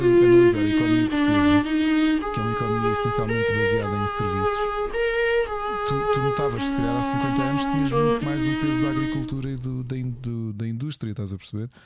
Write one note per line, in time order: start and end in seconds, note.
0.00 0.54 F4
0.54 1.08 D#4
1.11 1.64 D4
1.64 2.19 D#4
2.21 3.29 G#4
3.29 3.82 A#4
3.82 4.91 G#4
4.93 5.46 A#4
5.46 6.55 G#4
6.56 7.91 C#4
7.91 8.18 A#3
8.21 9.30 D#4